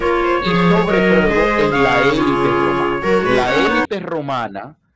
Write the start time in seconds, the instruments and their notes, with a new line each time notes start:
0.00 cello A#3, clarinet F4, viola A#4, trumpet C#5
0.23 viola C5
0.44 cello F3, clarinet G#4, viola C#5
0.88 cello F#3, clarinet A#4, trumpet D#5
1.27 cello G#3, clarinet G#4, viola C5
1.71 cello C#3, viola C#5, trumpet F5
2.15 clarinet F4, viola G#4, trumpet C#5
3.01 cello F#3, clarinet F#4, viola A#4
3.21 cello G#3, viola B4
3.44 cello A#3, clarinet C#4, viola C#5, trumpet F#5
3.67 cello B3, clarinet D#4